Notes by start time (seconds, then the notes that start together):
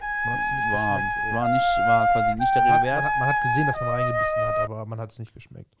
0.00 G#5
1.40 F5
2.39 G5
2.83 G#5
3.73 D#5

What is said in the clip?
Man hat es nicht war, geschmeckt. So. war nicht, war quasi nicht der man, Rede hat, man, wert. hat, man hat gesehen, dass man reingebissen hat, aber man hat es nicht geschmeckt.